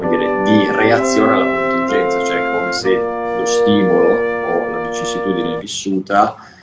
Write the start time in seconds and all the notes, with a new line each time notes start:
0.00 B3 D4 G4 D5
0.95 C4 E5
1.87 A3 F4 F5
2.81 A#3 D5